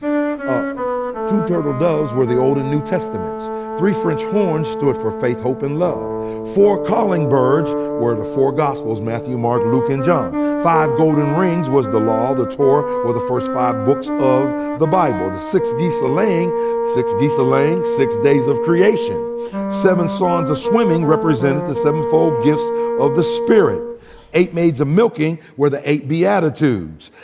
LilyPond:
\new Staff \with { instrumentName = "bassoon" } { \time 4/4 \tempo 4 = 80 d'8 cis'8 b8 a8 gis4 a4~ | a2.~ a8. a,16~ | a,8. d2.~ d16~ | d8. ais8 c'8 d'8 ais8 dis'4 c'16~ |
c'8. b4 c'4 d'4 dis'16~ | dis'8. ais2.~ ais16~ | ais2 g4 c'8 ais8 | a8 f8 ais2. | }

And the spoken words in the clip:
Uh, two turtle doves were the Old and New Testaments. Three French horns stood for faith, hope, and love. Four calling birds were the four gospels Matthew, Mark, Luke, and John. Five golden rings was the law, the Torah, or the first five books of the Bible. The six geese a laying, six geese a laying, six days of creation. Seven songs of swimming represented the sevenfold gifts of the Spirit. Eight maids of milking were the eight beatitudes.